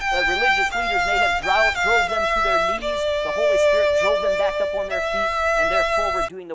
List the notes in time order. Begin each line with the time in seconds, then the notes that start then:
0.00 G5
0.71 F5
1.42 G5
1.74 F5
2.08 E5
2.81 D5
4.90 E5